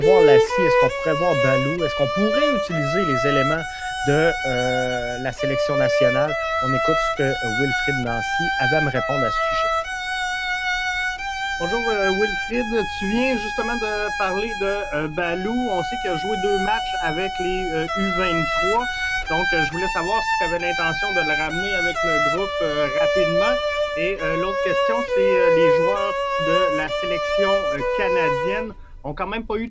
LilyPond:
\new Staff \with { instrumentName = "violin" } { \time 4/4 \tempo 4 = 67 a'8 b'8 cis''4 d''4 e''4 | fis''2 d''4 e''4 | fis''4 g''4 e''4 fis''4~ | fis''8 g''4. gis''2~ |
gis''4 fis''2. | e''4 fis''8 g''8 a''4 g''4 | fis''8 e''8 d''2 cis''4 | b'4 cis''4 d''4 b'4 | }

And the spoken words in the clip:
voir Lassie? Est-ce qu'on pourrait voir Balou? Est-ce qu'on pourrait utiliser les éléments de euh, la sélection nationale? On écoute ce que Wilfried Nancy avait à me répondre à ce sujet. Bonjour euh, Wilfried, tu viens justement de parler de euh, Balou. On sait qu'il a joué deux matchs avec les U23. Euh, Donc, je voulais savoir si tu avais l'intention de le ramener avec le groupe rapidement. Et l'autre question, c'est les joueurs de la sélection canadienne ont quand même pas eu